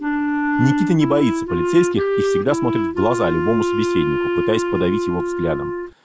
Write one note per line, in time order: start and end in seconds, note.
0.00 0.97 D4
0.97 1.46 E4
1.46 1.95 F4
1.95 2.44 G4
2.46 2.93 E4
2.93 5.88 F4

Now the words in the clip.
Никита не боится полицейских и всегда смотрит в глаза любому собеседнику, пытаясь подавить его взглядом.